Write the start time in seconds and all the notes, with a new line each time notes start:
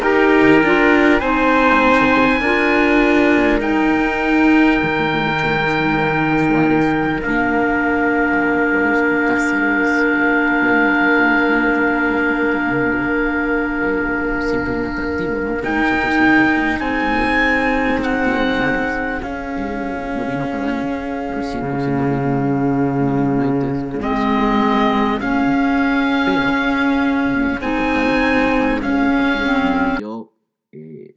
0.00 D#4 G4 A#4 G5
0.63 D4 F4
1.20 C4 D#4 C5 G#5
2.40 D4 F4 A#4
3.60 D#4 G5
4.82 D#3
7.21 A#3 D4 F5
15.62 D#4 G5
16.79 C4 G#4 G#5
18.03 F#5
19.20 C#4 F5
21.62 C#3
24.00 G#3 C4 D#5
25.20 C#4 F5
27.61 C4 D#4 G#5
28.81 C#4 F5
29.43 C4